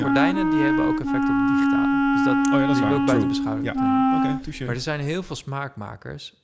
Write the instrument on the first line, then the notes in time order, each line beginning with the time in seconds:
clarinet
0.00 C#4
0.32 D#4
1.02 C#4
3.72 C4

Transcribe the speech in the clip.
gordijnen die hebben ook effect op het digitale. Dus dat, Oh ja, dat is die waar. wil ik buiten beschouwing. Ja. ja. Oké. Maar er zijn heel veel smaakmakers.